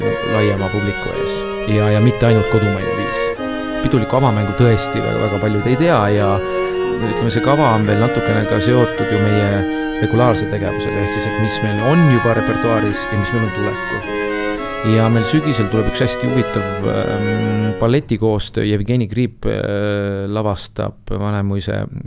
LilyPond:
<<
  \new Staff \with { instrumentName = "violin" } { \time 4/4 \tempo 4 = 107 cis''4 fis''4 dis''2 | f''4 cis''4 dis''4 f''4~ | f''2. cis''4 | ais''4 fis''4 f''4 dis''4 |
f''4 g''2 gis''4~ | gis''1 | ais''4 gis''8 fis''8 e''4 fis''8 e''8 | dis''4 e''4 fis''2 | }
  \new Staff \with { instrumentName = "viola" } { \time 4/4 ais'8 c''8 cis''2 c''4~ | c''4 ais'4 gis'2~ | gis'2. fis'4~ | fis'8 gis'8 ais'2.~ |
ais'2. c''4~ | c''4 cis''4 dis''4 cis''4~ | cis''4 c''4 cis''2 | b'2 ais'2 | }
  \new Staff \with { instrumentName = "cello" } { \time 4/4 f'4 ais'2 gis'4 | f'2 dis'4 cis'4~ | cis'2 b4 ais4~ | ais4 dis'4 d'4 dis'4 |
d'4 dis'2.~ | dis'4 f'4 dis'4 f'4 | fis'8 f'8 dis'4 gis'4 fis'4~ | fis'4 gis'4 cis'2 | }
  \new Staff \with { instrumentName = "tuba" } { \time 4/4 ais4 fis4 g4 gis4 | a4 ais4 c'4 cis'4~ | cis'2 cis4 fis4~ | fis8 f8 dis4 ais4 dis'4 |
ais4 dis'4 dis4 gis4~ | gis4 cis'4 c'4 cis'4 | fis4 gis4 cis'4 ais4 | b4 gis4 fis2 | }
>>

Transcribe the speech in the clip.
laiema publiku ees ja, ja mitte ainult kodumaine viis pidulikku avamängu tõesti väga-väga paljud ei tea ja ütleme, see kava on veel natukene ka seotud ju meie regulaarse tegevusega, ehk siis, et mis meil on juba repertuaaris ja mis meil on tulekul. ja meil sügisel tuleb üks hästi huvitav ähm, balletikoostöö, Jevgeni Kriip äh, lavastab Vanemuise